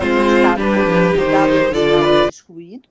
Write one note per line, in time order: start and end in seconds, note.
0.00 0.56 G#3
0.00 0.57 C4
0.00 0.56 F4
0.00 0.56 C5
0.56 0.85 G3
0.56 1.13 D4
0.56 1.71 G4
0.56 1.17 B4
0.85 1.14 F3
1.13 1.70 D#3
1.13 1.71 D#4
1.13 1.73 C5
1.70 2.28 D3
1.70 2.30 F4
1.70 2.01 A4
1.70 2.30 D5
2.01 2.30 B4